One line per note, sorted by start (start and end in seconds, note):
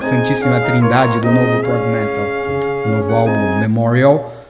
0.00 0.41 C4
0.00 0.41 D#4
0.00 0.81 G#4
0.00 0.41 G#5
0.41 0.61 C#4
0.41 0.81 C#4
0.41 0.81 F5
0.62 0.80 D#4
0.80 1.22 A#3
0.80 1.21 F4
0.80 1.21 A#4
0.80 1.22 C#5
1.21 1.64 C4
1.21 1.62 D#4
1.21 3.65 G#4
1.21 1.62 D#5
1.62 3.24 C#4
1.62 2.46 C#4
1.62 3.05 F5
2.47 2.86 C#3
2.86 3.24 C#4
3.07 3.25 F#5
3.24 3.65 C4
3.24 3.65 D#4
3.24 3.65 G#5